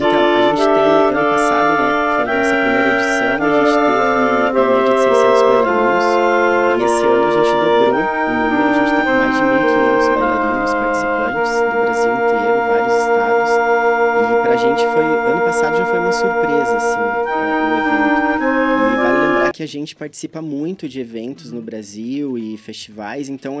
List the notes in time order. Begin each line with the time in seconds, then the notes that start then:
0.00 D4 F4 A4 D5
0.56 G4 E5
1.12 A4 D5 F5
2.25 C#4 A#4 E5 G5
3.38 D4 A4 D5 F5
3.97 C4
4.52 G4 C5 E5
5.09 A#3
5.63 A3 F4 F5
6.78 A#3 A#4 D5
7.92 D#4 G5
8.49 D4
9.04 C4 C5
9.61 A#3
10.18 G#3 F5
11.30 A#3 D4 A#4
17.24 D#4 G5
17.83 D4
18.38 C4 C5 G#5
18.95 F4 D5